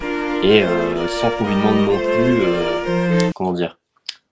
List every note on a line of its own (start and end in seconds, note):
0.00 0.45 A#3
0.00 0.49 D4
0.00 0.96 F4
0.00 0.47 A#4
0.48 0.96 A3
0.48 1.44 F4
0.48 0.95 C5
0.96 1.42 A#3
0.96 1.89 A#4
0.96 1.43 D5
1.42 1.90 G3
1.42 1.89 G4
1.42 1.91 D#5
1.89 2.36 A3
1.89 3.08 F4
1.89 2.60 C5
1.89 2.38 C5
2.36 2.83 A#3
2.36 2.84 D5
2.60 3.08 A#4
2.84 3.32 F3
2.84 3.31 C5
3.08 3.32 D#4
3.08 3.32 A4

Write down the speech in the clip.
et sans qu'on lui demande non plus, comment dire,